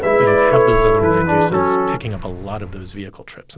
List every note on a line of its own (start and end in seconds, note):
0.00 0.49 G#3
0.00 1.26 E4
0.00 0.74 B4
0.00 0.26 E5
0.26 0.51 D5
0.49 0.99 A3
0.49 1.00 C#5
0.77 1.27 A4
1.01 1.49 E3
1.01 1.51 B4
1.26 1.51 D4
1.26 1.50 G#4
1.49 1.99 F#3
1.49 2.01 C#4
1.49 1.99 F#4
1.49 2.01 A4